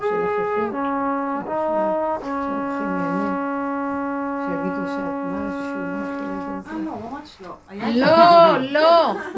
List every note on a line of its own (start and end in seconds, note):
0.00 0.71 G#4
0.71 1.45 C#4
1.46 2.20 D#4
2.20 6.65 C#4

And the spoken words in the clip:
שיהיה לך יפה? שיהיה נחמד? שהאורחים ייהנו? שיגידו שאת משהו, משהו, איזה אה, זה? לא, ממש לא. לא, לא,